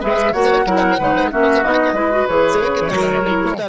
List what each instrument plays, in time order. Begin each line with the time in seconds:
0.00 bassoon G#3, clarinet G#4, oboe B4, flute E5
0.32 bassoon A#3, clarinet F#4, oboe C#5, flute F#5
0.65 bassoon F#3, clarinet E4, oboe A#4
0.98 bassoon G#3, clarinet D#4, oboe B4
1.31 bassoon A#3, clarinet C#4, oboe F#4, flute E5
1.62 bassoon B3, clarinet D#4, flute D#5
1.92 bassoon G#3, clarinet E4, oboe B4
2.11 clarinet F#4
2.27 bassoon E3, clarinet G#4, flute C#5
2.60 bassoon C#3
2.90 bassoon F#3, clarinet F#4, oboe A#4
3.26 clarinet E4